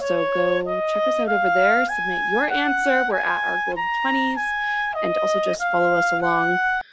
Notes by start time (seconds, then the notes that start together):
0.00 C#5
0.65 D#5
1.26 F5
1.88 G#5
2.49 F#5
3.11 G#5
3.75 A#5
4.35 G#5
4.93 D#5
5.58 F5
6.21 F#5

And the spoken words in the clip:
So go check us out over there. Submit your answer. We're at our golden twenties, and also just follow us along